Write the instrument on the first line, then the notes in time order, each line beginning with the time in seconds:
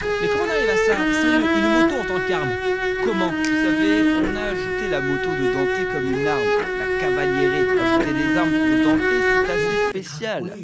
cello
0.01 G#4
0.45 A4
0.96 D#4
1.41 E4
1.88 F#4
3.07 E4
3.28 D#4
4.27 F#4
6.14 G#4
6.62 F#4
7.77 E4
8.03 D#4
8.98 F#4
9.45 G#4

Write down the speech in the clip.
Mais comment on arrive à ça? Sérieux, une moto en tant qu'arme? Comment? Vous savez, on a ajouté la moto de Dante comme une arme, la cavaliérée. Ajouter des armes pour Dante, c'est assez spécial.